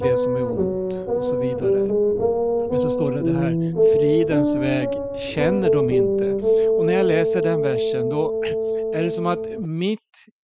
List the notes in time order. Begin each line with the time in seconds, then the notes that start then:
0.00 B3
0.56 F#3
1.07 B3
1.61 G3
1.87 G#3
2.18 A#3
2.69 B3
3.19 E3
3.75 A3
4.30 D4
4.79 C#4
5.37 B3
5.62 A3
5.90 G3
6.41 A3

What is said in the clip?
det som är ont och så vidare. Men så står det det här, fridens väg känner de inte. Och när jag läser den versen då är det som att mitt